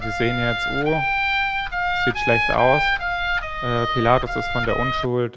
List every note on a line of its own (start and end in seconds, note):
0.00 0.85 F5
0.85 1.69 G5
1.71 2.14 F5
2.14 2.56 G#5
2.57 2.99 G5
2.99 3.41 F5
3.41 4.25 D#5
4.26 4.67 F5
4.67 5.06 D#5